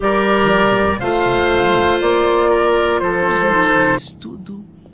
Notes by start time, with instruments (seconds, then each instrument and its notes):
0.00 bassoon G3, clarinet G4, oboe A#4, flute D5
0.99 bassoon A3, clarinet F4, oboe C5, flute F5
2.00 bassoon A#3, flute D5
2.49 oboe A#4
2.99 bassoon F3, oboe A4, flute C5
3.49 clarinet D#4